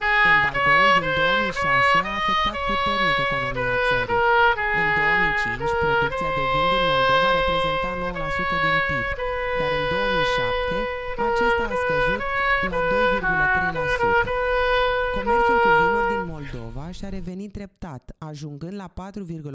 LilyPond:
\new Staff \with { instrumentName = "oboe" } { \time 4/4 \tempo 4 = 118 gis'4 cis''4 c''4 cis''4 | dis''4 cis''2 b'4 | ais'4 gis'2 ais'4 | c''1 |
cis''2 b'2~ | b'2 ais'4 b'4 | cis''4 b'4 fis'4 b'8 ais'8 | b'2 ais'2 | }